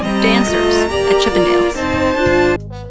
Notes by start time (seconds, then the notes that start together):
0.00 G3 C4 D#5 A#5
0.46 A3 F4
0.89 A#3 G4 D5
1.31 F4
1.74 C4 D#4 C5 A5
2.15 D4 F4